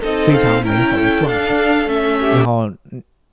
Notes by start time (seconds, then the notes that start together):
0.00 C4 D#4 A4 D#5
0.32 F5
0.62 C#4 E4 A#4 G5
0.95 A4
1.25 D4 F5
1.85 A3 C#4 E5
2.20 G4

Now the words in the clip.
非常美好的状态，然后